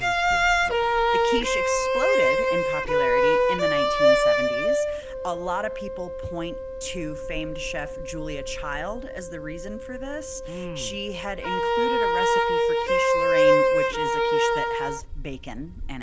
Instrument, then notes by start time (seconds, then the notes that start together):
violin
0.00 F5
0.69 A#4
1.42 C5
2.87 B4
3.58 D5
5.01 C5
11.43 A#4
12.86 C5
13.92 A#4